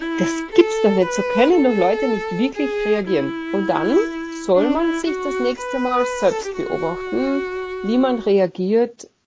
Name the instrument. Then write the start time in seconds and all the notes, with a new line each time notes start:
violin
0.00 E4
0.51 A4
1.00 B4
1.51 A4
2.54 G#4
3.05 E4
4.54 D4
4.79 E4
5.05 F#4
5.56 B4
6.29 A4
6.43 G4
6.53 F#4